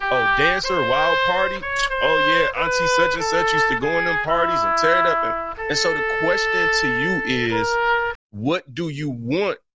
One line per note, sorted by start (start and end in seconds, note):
0.00 0.62 G4
0.63 1.59 C5
1.61 1.89 C#5
1.89 2.53 C5
2.56 3.19 B4
3.19 3.81 A4
3.81 4.27 G#4
4.27 5.55 E4
5.57 7.49 A4
7.50 8.14 A#4